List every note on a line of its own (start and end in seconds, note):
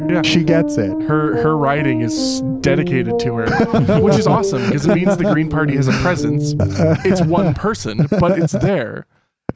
0.00 0.44 D#4
0.47 0.88 D4
0.88 1.31 D#4
1.31 1.75 A#3
1.77 2.16 D#4
2.16 2.60 C4
2.64 3.07 F3
3.07 3.94 A#3
3.94 4.37 A3
4.37 4.81 G3
4.83 5.27 F3
5.27 5.47 D#3
5.47 5.69 D3
5.69 6.12 C3
6.15 6.57 D3
6.57 7.00 G2